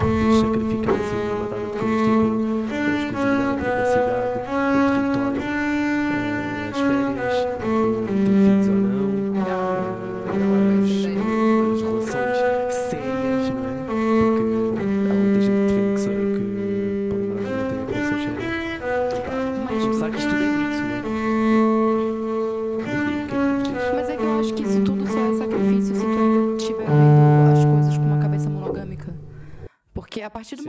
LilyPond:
\new Staff \with { instrumentName = "double bass" } { \time 4/4 \tempo 4 = 67 a4 gis4 a4 d'8 cis'8 | b4 cis'4 d'4. cis'8 | b8 a8 g4. fis4 g8~ | g8 a4 b4 c'4 a8~ |
a8 g2. c'8 | d'8 e'8 b8 c'8 a8 d'4 a8~ | a4. d'8 cis'8 b8 a8 g8 | a8 g8 a4 d2 | }